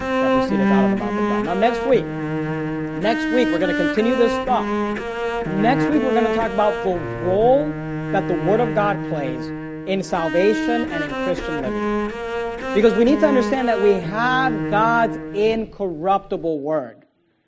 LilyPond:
\new Staff \with { instrumentName = "cello" } { \time 4/4 \tempo 4 = 124 c'4 g4 gis4 ais4 | dis2~ dis16 dis'4~ dis'16 d'8~ | d'16 c'4 gis4 ais4 dis8.~ | dis16 a4 ais4 ais,4 dis8.~ |
dis1~ | dis4 dis'4. d'8 c'8 ais8 | gis4 ais4 c'8 ais8 gis4 | ais4 dis2. | }